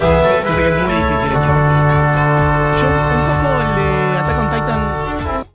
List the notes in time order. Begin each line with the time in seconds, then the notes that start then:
0.00 E3 B3 G#4 E5
0.23 F#3 A4
0.42 G#3 E4 B4
0.87 A3 A4 C#5
1.31 D3 F#4 D5
5.05 D4
5.24 C4 E4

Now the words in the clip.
Yo sé que es muy difícil esto. Yo un, poco el de Attack on Titan